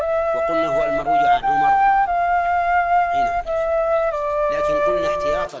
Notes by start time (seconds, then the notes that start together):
0.00 E5
1.04 F5
1.42 G5
2.06 F5
3.45 E5
4.11 D5